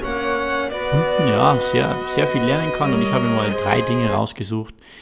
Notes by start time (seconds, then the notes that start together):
0.00 A#3 C#4 C#5 F#5
0.69 B3 F#4 B4 D5
1.40 D#5
2.80 G3 A#4 C#5
3.50 G#3 G#4 C5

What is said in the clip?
Hunden ja sehr, sehr viel lernen kann. Und ich habe mir mal drei Dinge rausgesucht,